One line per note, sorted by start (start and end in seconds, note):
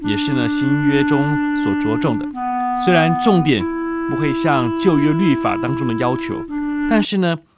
0.00 2.32 D4
2.32 3.50 B3
3.57 6.47 E4
6.47 7.05 D4